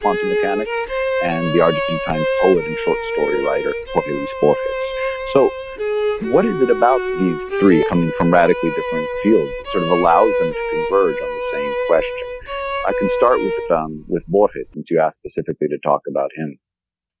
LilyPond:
\new Staff \with { instrumentName = "violin" } { \time 4/4 \tempo 4 = 140 gis'4. ais'8 c''4 cis''4~ | cis''4 c''4 ais'2~ | ais'4 c''2.~ | c''4. gis'4 fis'4.~ |
fis'4. g'8 a'8 b'4.~ | b'2~ b'8 cis''4 b'8~ | b'8 ais'4 b'2~ b'8~ | b'4 cis''4 b'4 ais'4 | }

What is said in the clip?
quantum mechanics, and the Argentine poet and short story writer, Jorge Luis Borges. So what is it about these three coming from radically different fields that sort of allows them to converge on the same question? I can start with, um, with Borges, since you asked specifically to talk about him.